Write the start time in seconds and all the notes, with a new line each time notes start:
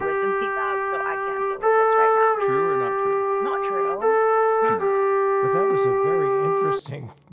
0.00 G4
1.62 A4
2.38 G4
4.01 A4
4.79 G4